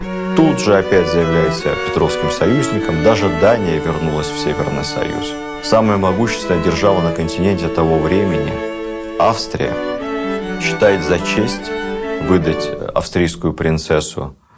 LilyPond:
<<
  \new Staff \with { instrumentName = "violin" } { \time 4/4 \tempo 4 = 150 cis''2 d''4 e''4 | fis''4 d''4 e''4 fis''4 | e''4 fis''2.~ | fis''1 |
e''4 d''4 cis''2~ | cis''1 | d''4 e''4 fis''2 | e''8 fis''16 g''16 fis''4 e''4 d''4 | }
  \new Staff \with { instrumentName = "violin" } { \time 4/4 ais'2 b'2 | cis''4 b'4 a'2~ | a'1~ | a'2. b'4~ |
b'4 gis'4 a'2~ | a'1 | fis'4 a'4. g'8 a'8 fis'8 | b'4 a'4. g'8 fis'4 | }
  \new Staff \with { instrumentName = "viola" } { \time 4/4 fis'2. g'4 | fis'2 e'4. d'8~ | d'8 cis'8 d'2.~ | d'1 |
e'1~ | e'1 | d'4 cis'4 d'2~ | d'2 cis'4 a4 | }
  \new Staff \with { instrumentName = "cello" } { \time 4/4 fis2 b4 e4 | ais4 b4 cis'4 d'4 | a4 d2.~ | d2 d'8 cis'8 b8 a8 |
gis4 e4 a2~ | a1 | b4 a8 g8 fis8 e8 d4 | g4 a8 g8 a8 g,8 d4 | }
>>